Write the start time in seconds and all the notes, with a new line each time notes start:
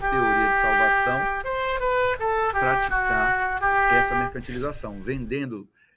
0.00 G4
1.44 C5
1.79 B4
2.19 A4
2.53 G4
2.89 F#4
3.60 G4